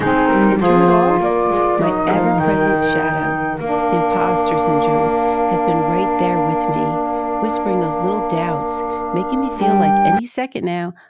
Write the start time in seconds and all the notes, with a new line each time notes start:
0.00 G#3 C4 D#4 G#4
0.27 G3 A#4
0.58 F3 F4 G#4 C5
1.20 A#3 A#4 D5
1.49 G#3
1.78 F#3 D#4 D#5
2.10 F3 F5
2.39 D#3 G5
3.57 A#3 F5
3.63 D4
9.58 G3 G5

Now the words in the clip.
And through it all, my ever present shadow, imposter syndrome, has been right there with me, whispering those little doubts, making me feel like any second now